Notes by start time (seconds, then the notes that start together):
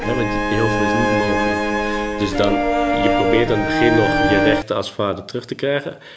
0.00 G#3 D#4 C5 G#5
2.30 A#3 D4 A#4 F5
3.45 D#3 D#4 G5
4.04 D4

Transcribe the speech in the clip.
want heel veel is niet mogelijk. Dus dan, je probeert aan het begin nog je rechten als vader terug te krijgen.